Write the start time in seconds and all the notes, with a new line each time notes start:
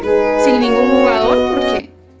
0.00 G#3 D#4 G#4 B4
0.60 A#3 C#4 F#4 C#5
1.21 B3 D#5
1.50 C#4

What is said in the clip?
sin ningún jugador porque